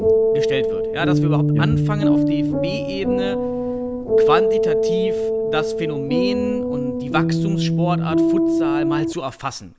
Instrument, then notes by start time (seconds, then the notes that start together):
tuba
0.00 A3
1.00 D3
2.00 D4
2.51 C#4
3.04 B3
4.08 A3
6.08 B3
7.10 E3
8.10 E4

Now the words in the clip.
gestellt wird. Ja, dass wir überhaupt ja. anfangen, auf DFB-Ebene quantitativ das Phänomen und die Wachstumssportart Futsal mal zu erfassen.